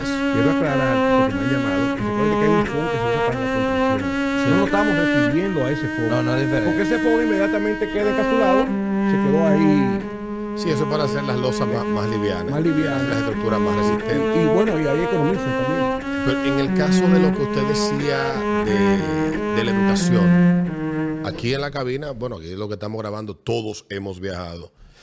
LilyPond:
\new Staff \with { instrumentName = "cello" } { \time 4/4 \tempo 4 = 90 cis'4 c'4 cis'4 gis4 | ais4 c'4 cis'4 d'4 | dis'1 | c'4 g2 gis4~ |
gis2. cis'4 | gis4 a4 ais4 c'4 | cis'4 fis4 gis4 ais8 gis8 | g8 dis8 gis8 g8 f4 dis4 | }